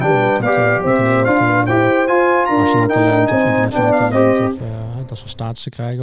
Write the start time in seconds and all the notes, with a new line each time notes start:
0.00 G3 D4 B4 G5
0.39 B3 G4 D5 F5
0.81 C4 C5 E5
1.24 D4 F4 F5
1.44 B4
1.66 E4 G4 C5 G5
2.07 F4 G#5
2.45 D4 A#4 A#5
2.89 D#4 G5
3.07 D4
3.27 C4 C5 G#5
3.71 B3 D4 D5 G5
3.92 F5
4.11 C4 G4 C5 D#5